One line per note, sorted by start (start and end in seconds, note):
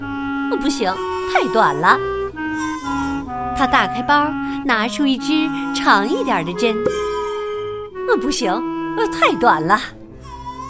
0.00 0.89 C#4
0.93 1.84 F#4
1.84 2.30 G4
2.32 2.79 D#4
2.79 3.24 C#4
3.24 4.17 B3
4.20 4.66 C#4
4.66 5.13 G#3
5.14 6.51 C#4
6.51 7.91 G#4
7.91 8.37 F#4
8.37 9.76 E4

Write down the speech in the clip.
不行，太短了。他打开包，拿出一支长一点的针，不行，呃太短了。